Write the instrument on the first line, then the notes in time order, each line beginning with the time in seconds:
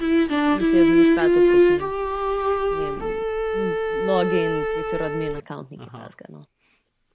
viola
0.00 E4
0.29 D4
0.60 E4
1.19 F4
1.79 G4
3.00 A4